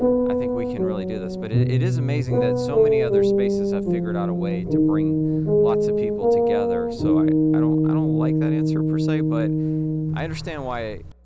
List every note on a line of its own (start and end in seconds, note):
0.00 0.77 B3
0.77 1.52 F#3
1.52 2.30 B2
2.32 2.71 B3
2.71 3.09 A3
3.09 3.85 G3
3.85 4.63 F3
4.69 5.45 D#3
5.45 6.21 G#3
6.21 6.99 A#3
7.00 10.11 D#3